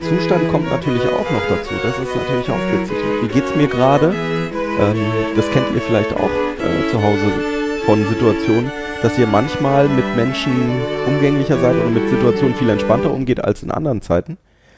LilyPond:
<<
  \new Staff \with { instrumentName = "violin" } { \time 4/4 \tempo 4 = 146 b'4. cis''8 dis''4 f''4 | fis''4 dis''4 cis''4 b'4 | cis''4 dis''4 e''4 b'4 | cis''4 d''4 cis''4 b'4 |
e''4 fis''4 a''2~ | a''8 g''8 fis''2. | e''2 d''2 | cis''8 b'8 a'2 b'4 | }
  \new Staff \with { instrumentName = "violin" } { \time 4/4 gis'4. ais'8 b'2 | cis''4 b'4 ais'4 gis'4 | fis'2 gis'4 b'4 | a'4 b'4 a'4 gis'4 |
a'1~ | a'2. b'4~ | b'4 a'2. | g'4 fis'8 g'8 a'4. g'8 | }
  \new Staff \with { instrumentName = "viola" } { \time 4/4 e'2 fis'4 gis'4 | fis'2~ fis'8 e'8 dis'4 | cis'4 b2 e'4~ | e'2. d'4 |
e'4 d'2 e'8 d'16 e'16~ | e'4 d'2.~ | d'4 cis'4 fis'2 | e'2 d'2 | }
  \new Staff \with { instrumentName = "cello" } { \time 4/4 e2 b4 ais8 gis8 | ais4 b4 fis4 gis4 | ais4 b4 e4 gis4 | a4 gis4 a4 b4 |
cis'4 d'2 cis'4~ | cis'4 d'4. cis'8 b8 a8 | g4 a4 d2 | e4 g4 fis8 d8 g4 | }
>>